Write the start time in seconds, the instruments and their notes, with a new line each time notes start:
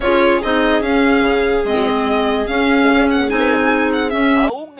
0.00 bassoon C#4, clarinet F4, viola G#4, violin C#5
0.42 bassoon C4, clarinet D#4, violin D#5
0.81 bassoon C#4, clarinet C#4, violin F5
1.21 bassoon C#3
1.64 bassoon G#3, clarinet C4, violin D#5
2.47 clarinet C#4, bassoon C#4, violin F5
3.10 violin F#5
3.28 bassoon C4, clarinet D#4, violin G#5
3.93 violin F#5
4.09 clarinet C#4, bassoon C#4, violin E5